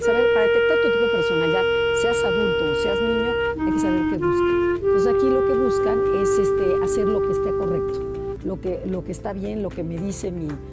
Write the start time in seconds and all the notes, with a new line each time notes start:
0.00 A#4
3.56 D#4
4.18 F4
4.78 G4